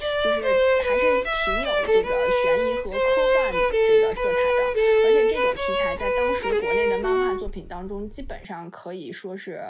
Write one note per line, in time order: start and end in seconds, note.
0.00 0.41 D5
0.42 0.83 C5
0.83 1.24 B4
1.24 1.64 E5
1.64 1.85 D5
1.86 2.03 A4
2.03 2.85 B4
2.92 3.51 C5
3.51 3.71 B4
3.71 4.13 A4
4.16 4.74 B4
4.74 5.34 A4
5.34 5.54 B4
5.56 5.97 C#5
5.99 6.41 B4
6.42 6.52 A#4
6.52 6.61 G#4
6.61 7.03 A#4
7.03 7.44 F#4